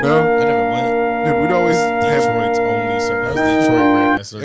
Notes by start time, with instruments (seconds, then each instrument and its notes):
0.00 tuba A#3, trombone D4, horn A#4
0.06 trumpet F5
3.34 trombone D#4, tuba D#4, trumpet G5
3.76 tuba D4, trombone F4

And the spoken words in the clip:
No, I never went. Dude. We'd always have. Detroit's only circus. That was Detroit ran that circus.